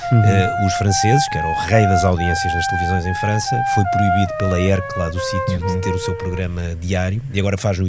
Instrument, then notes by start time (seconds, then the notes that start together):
flute
0.00 F5
0.86 G5
1.26 G#5
1.69 F5
2.16 G5
3.01 G#5
3.45 G5
3.84 F5
4.26 D#5
4.71 C#5
5.15 C5
5.60 A#4